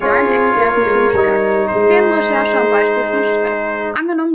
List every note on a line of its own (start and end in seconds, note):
0.00 0.26 C#4
0.00 1.14 F4
0.00 0.56 G#4
0.00 1.67 C#5
0.26 0.54 C4
0.56 0.84 A#3
0.56 1.70 A#4
0.84 1.12 G#3
1.13 1.69 G3
1.13 3.96 D#4
1.67 3.96 G#4
1.67 3.94 C5
1.74 3.96 G#3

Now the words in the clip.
dein Expertentum stärkt. Themenrecherche am Beispiel von Stress. Angenommen,